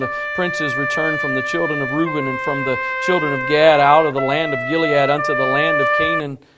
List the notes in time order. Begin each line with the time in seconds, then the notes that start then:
0.00 D5
2.05 C5
4.16 E5
5.17 D5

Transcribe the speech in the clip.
the princes returned from the children of Reuben and from the children of Gad out of the land of Gilead unto the land of Canaan